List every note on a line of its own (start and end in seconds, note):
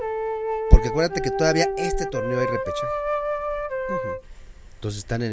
0.00 1.05 A4
1.08 2.12 G4
2.12 2.64 C5
2.64 3.69 D5
3.69 4.22 C5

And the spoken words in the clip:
porque acuérdate que todavía este torneo hay repechaje. Uh -huh. Entonces están en